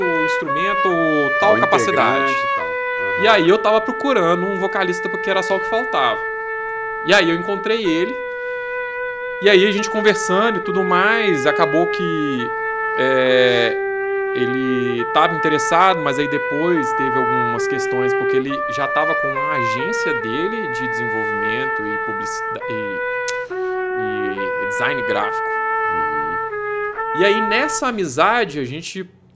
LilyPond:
\new Staff \with { instrumentName = "trumpet" } { \time 4/4 \tempo 4 = 69 b'8 cis''8 d''4 cis''4 b'4 | a'1~ | a'4 b'2~ b'16 a'8.~ | a'16 gis'2 a'4 g'8.~ |
g'4~ g'16 a'4 b'4 a'8.~ | a'16 g'4 d''4 c''8 ais'8 a'8.~ | a'2 b'4 fis'4 | b'4 a'4. gis'8 a'4 | }